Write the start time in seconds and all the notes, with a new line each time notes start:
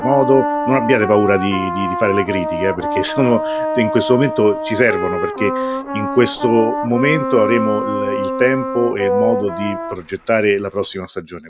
0.00 D4
1.00 F#4
1.50 F4
2.26 D#4
2.80 D4
3.06 D#4
4.86 G#4
5.35 C4
5.84 C#4
6.38 D4
6.90 C4
8.96 B3
9.46 E4